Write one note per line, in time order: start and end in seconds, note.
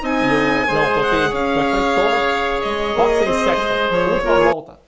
0.00 0.66 C4
0.00 0.65 D#4
0.00 0.66 D#5
0.00 1.02 G#5
0.67 1.32 G#3
0.67 4.22 G#4
0.67 1.29 C5
1.02 1.34 F#5
1.29 1.97 C#4
1.29 3.23 C#5
1.29 2.61 F5
1.97 2.61 C#3
2.61 2.94 G#3
2.61 3.90 D#5
2.94 3.26 A#3
3.24 3.56 C4
3.24 4.21 C5
3.56 3.89 G#3
3.90 4.22 F3
3.90 4.53 C#5
4.23 4.53 A#3
4.23 4.53 F4
4.23 4.39 A#4
4.39 4.53 G#4